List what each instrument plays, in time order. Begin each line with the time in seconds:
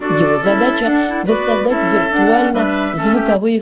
0.00 bassoon D4, clarinet F#4, oboe A4, flute D5
0.39 bassoon C#4, clarinet E4, flute E5
0.83 clarinet D4, bassoon D4, flute F#5
1.07 clarinet E4
1.25 bassoon B3, clarinet F#4, oboe B4, flute D5
1.67 bassoon C#4, clarinet E4, oboe A4, flute E5
2.10 bassoon D4, clarinet D4, flute F#5
2.34 clarinet C#4
2.52 bassoon G3, clarinet D4, oboe B4, flute E5
2.94 bassoon A3, clarinet C#4, oboe A4
3.15 oboe G4